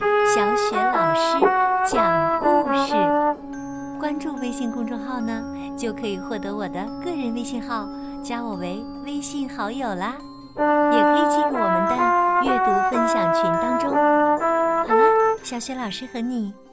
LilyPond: \new Staff \with { instrumentName = "trombone" } { \time 4/4 \tempo 4 = 125 gis'4. fis'8 e'4 fis'4 | e'4 d'8 cis'8 d'4 cis'4~ | cis'1~ | cis'1~ |
cis'1~ | cis'2 d'2 | e'4 f'4 fis'4 e'4~ | e'4 d'4 e'4 a'4 | }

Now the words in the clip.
“小雪老师讲故事”，关注微信公众号呢，就可以获得我的个人微信号，加我为微信好友啦，也可以进入我们的阅读分享群当中。好啦，小雪老师和你